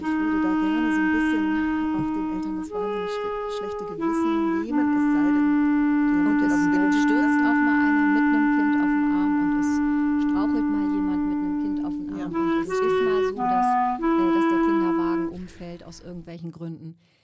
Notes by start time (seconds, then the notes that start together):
0.00 D#4
2.66 G#4
3.98 E4
4.68 D4
12.31 E4
12.66 F#4
13.34 B3
13.98 E4